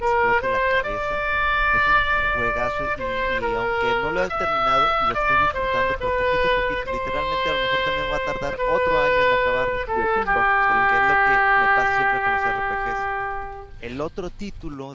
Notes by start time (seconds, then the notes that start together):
0.00 A#4
0.41 C5
0.83 D5
2.98 C5
3.41 A#4
4.29 E5
5.14 D5
5.53 C5
6.00 B4
6.86 C5
8.58 B4
9.87 A4
10.25 G4